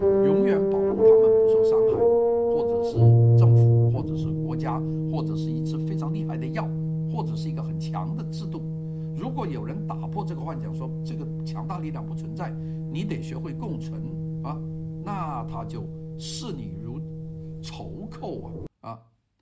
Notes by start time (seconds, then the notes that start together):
0.00 G3
0.96 A3
1.96 A#3
2.96 A#2
3.94 D#3